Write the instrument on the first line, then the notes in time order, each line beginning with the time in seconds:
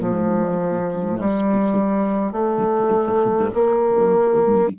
bassoon
0.00 F3
1.19 G3
2.32 A3
3.53 A#3